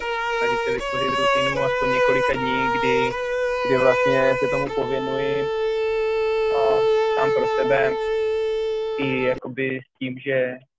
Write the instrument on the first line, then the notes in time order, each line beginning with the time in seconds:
violin
0.00 A#4
0.79 C#5
1.55 B4
2.33 A#4
3.10 B4
4.68 A4